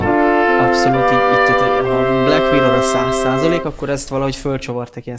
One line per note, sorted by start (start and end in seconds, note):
0.00 0.46 D4
0.00 0.92 F4
0.00 0.91 A4
0.00 1.83 F5
0.46 0.91 C4
0.91 1.82 B3
0.91 3.66 G4
0.91 1.83 D5
1.83 3.67 C4
1.83 3.66 C5
1.83 3.65 E5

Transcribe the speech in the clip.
A, Abszolút, így, így tehát ha Black Mirror a 100% akkor ezt valahogy fölcsavartak ilyen